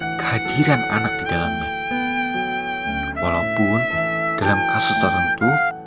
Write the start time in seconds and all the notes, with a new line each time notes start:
0.00 F#5
1.25 G5
3.15 E5
4.44 G5
5.39 F5